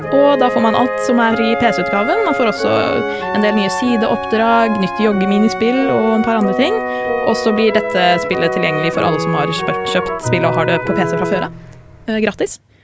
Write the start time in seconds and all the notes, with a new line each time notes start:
0.00 G#3 G#4 C5 D#5
1.28 C#4 C#5 F5
2.57 A3 C#4 F#5
2.88 G#3
3.18 F#3 F#4 A5
3.85 C#4 G#5
4.50 F4
5.11 F#3 F#4 F#5
5.77 A#3
6.38 B3 B4 D#5
7.06 A#3
7.66 G#3 E4 E5
8.30 F#3 F#4 D#5
8.92 E3 G#4 C#5
9.55 F#3 F#4 A#4
10.07 E4
10.21 B2 D#4 F#4 B4
10.83 E3 E4 G#4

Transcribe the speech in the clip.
Og da får man alt som er i PC-utgaven. Man får også en del nye sideoppdrag, nytt joggeminispill og en par andre ting. Og så blir dette spillet tilgjengelig for alle som har kjøpt spillet og har det på PC fra før av. Uh, gratis.